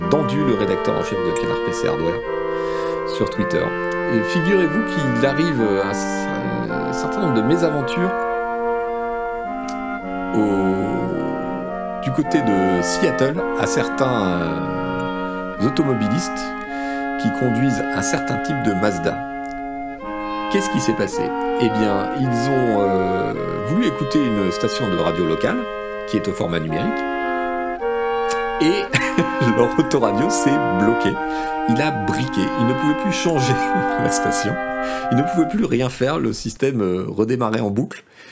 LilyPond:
<<
  \new Staff \with { instrumentName = "flute" } { \time 4/4 \tempo 4 = 54 d''2 c''2 | d''4 ais'4 c''4 cis''8 ais'8 | f''2 dis''4 f''8 dis''8 | cis''4 dis''2 f''4~ |
f''2 gis''4 fis''4 | f''4 dis''2. | f''4 g''4 gis''4 f''4 | g''4 gis''4 g''8 f''8 dis''8 f''8 | }
  \new Staff \with { instrumentName = "oboe" } { \time 4/4 ais'2. a'4~ | a'4 g'4 f'2~ | f'4 ais'2 a'4 | f'4 ais'4 gis'2~ |
gis'2 c''4 ais'4 | gis'8 ais'8 c''2. | gis'4 cis''4 c''4 ais'4~ | ais'4 c''4 g'2 | }
  \new Staff \with { instrumentName = "clarinet" } { \time 4/4 g'4 f'4 g'4 f'4 | d'2 c'4 ais4~ | ais8 c'8 cis'4 c'8 ais8 c'4 | cis'2 c'4 cis'4~ |
cis'2 dis'4 cis'8 dis'8 | f'8 g'8 gis'2. | f'4 ais'4 dis'4 f'4 | dis'2 d'4 c'4 | }
  \new Staff \with { instrumentName = "bassoon" } { \time 4/4 g8 a8 ais4 e4 f4 | fis4 g4 a4 ais4~ | ais8 gis8 fis2 f4 | ais8 gis8 fis4 gis4 cis4~ |
cis2 gis4 ais8 c'8 | cis'4 gis2. | cis'8 c'8 ais4 c'4 d'4 | dis'4 c'4 b4 c'4 | }
>>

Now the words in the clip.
Dandu, le rédacteur en chef de Canard PC Hardware, sur Twitter. Figurez-vous qu'il arrive un, certain nombre de mésaventures du côté de Seattle à certains euh, automobilistes qui conduisent un certain type de Mazda. Qu'est-ce qui s'est passé? Eh bien, ils ont euh, voulu écouter une station de radio locale qui est au format numérique. et leur autoradio s'est bloqué. Il a briqué. Il ne pouvait plus changer la station. Il ne pouvait plus rien faire. Le système euh, redémarrait en boucle